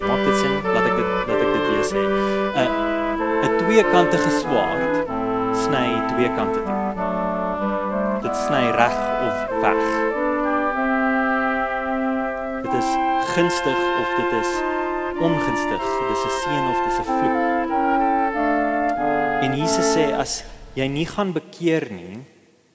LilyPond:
<<
  \new Staff \with { instrumentName = "flute" } { \time 4/4 \tempo 4 = 95 d''1 | e''4 c''8 b'8 c''4 b'4 | a'1 | b'8 c''8 d''4 e''4 c''4 |
d''4 e''2. | g''4 a''2. | ais''2 a''4 g''8 f''8 | g''4 f''2 e''4 | }
  \new Staff \with { instrumentName = "oboe" } { \time 4/4 b'4 a'8 b'8 c''4 b'4~ | b'4 a'2 gis'4 | e'2. d'4~ | d'4 e'4 b'4 a'4~ |
a'8 g'2.~ g'8 | c''1 | d''4 c''2 a'4 | ais'8 a'4. gis'4 a'4 | }
  \new Staff \with { instrumentName = "clarinet" } { \time 4/4 g'4 a'4 g'8 fis'8 g'4 | e'2 f'8 d'8 b8 c'16 d'16 | c'2~ c'8 b8 a4 | g8 a8 b2 e'4 |
d'4 c'2. | e'4 f'2.~ | f'4 g'4 f'4 e'4~ | e'4 a4 b4 cis'4 | }
  \new Staff \with { instrumentName = "bassoon" } { \time 4/4 g4 fis4 d4 g4 | gis4 a4 d4 e4 | a,2 a8 g8 fis4 | g4 gis2 a4 |
b4 c'2.~ | c'4 f'2 dis'4 | d'4 e'4 f'4 c'4 | cis'4 d'4 d4 a4 | }
>>